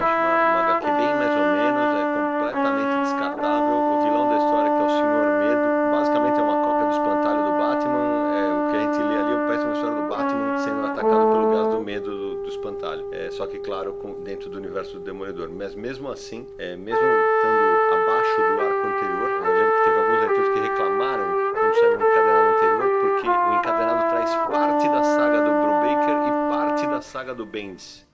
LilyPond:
\new Staff \with { instrumentName = "trombone" } { \time 4/4 \tempo 4 = 71 e'4 d'2 cis'4 | d'1~ | d'1 | cis'4 a4 g'2~ |
g'1 | a'2 g'4 a'4 | g'4. a'16 ais'16 a'4 g'8 f'8 | e'4 d'2. | }